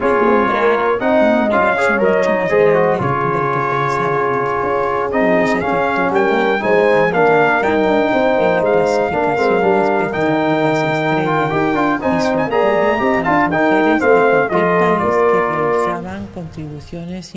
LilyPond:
<<
  \new Staff \with { instrumentName = "trumpet" } { \time 4/4 \tempo 4 = 120 cis''2 fis''4 f''4 | dis''2 cis''2~ | cis''2~ cis''16 dis''4 f''8.~ | f''16 g''4 gis''4 f''4 g''8.~ |
g''4~ g''16 f''2~ f''8.~ | f''16 g''2.~ g''8. | gis''8 g''16 gis''16 ais''4. a''8 g''4 | f''4 dis''4 d''2 | }
  \new Staff \with { instrumentName = "horn" } { \time 4/4 gis'4 ais'4 dis''4. cis''8~ | cis''4 c''4 gis'2~ | gis'1~ | gis'16 ais'4 c''4 ais'4.~ ais'16~ |
ais'16 c''2 ais'4.~ ais'16~ | ais'1 | c''4 d''4 dis''8 f''8 ais'4 | c''4 a'4 ais'2 | }
  \new Staff \with { instrumentName = "trombone" } { \time 4/4 f'2 dis'4 f'8 gis'8 | ais'8 dis'8 gis'8 fis'8 f'2~ | f'2~ f'16 dis'4 cis'8.~ | cis'4~ cis'16 dis'4 d'4 dis'8.~ |
dis'2~ dis'16 d'8 c'8 d'8.~ | d'16 dis'2~ dis'16 f'8 g'8 f'8 | dis'4 gis'4 g'8 f'8 dis'4 | c'4 f'2. | }
  \new Staff \with { instrumentName = "tuba" } { \time 4/4 cis'8 c'8 ais4 c'4 cis'4 | fis4 gis4 cis2~ | cis4~ cis16 cis'4 c'4 cis'8.~ | cis'16 g4 gis4 ais4 dis'8 d'16~ |
d'16 c'8 ais8 gis4 ais8 gis8 g8.~ | g16 dis2~ dis8. dis'8 d'8 | c'4 ais4 c'8 d'8 dis'4 | a4 f4 ais2 | }
>>